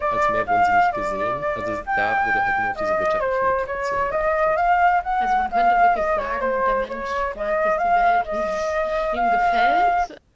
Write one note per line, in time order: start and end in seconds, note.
0.00 0.46 D5
0.46 0.92 F5
0.92 1.83 D5
1.85 2.75 G5
2.75 3.19 D#5
3.19 3.65 C5
3.66 4.11 C#5
4.11 4.56 D#5
4.56 5.02 F5
5.03 5.49 F#5
5.51 5.96 F5
5.96 6.18 D#5
6.18 6.40 C#5
6.40 6.86 C5
6.88 7.34 C#5
7.36 7.78 D#5
7.78 8.23 F5
8.24 9.15 D#5
9.15 10.07 F5